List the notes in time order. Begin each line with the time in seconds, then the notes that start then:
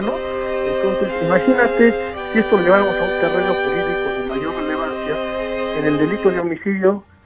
0.00 C4 G4 C5 D#5
1.08 G#4 F5
2.12 B3 G4 D5 G5
4.28 C4 C5 D#5
5.35 G#4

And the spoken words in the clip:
¿no? Entonces, imagínate si esto lo lleváramos a un terreno jurídico de mayor relevancia, que en el delito de homicidio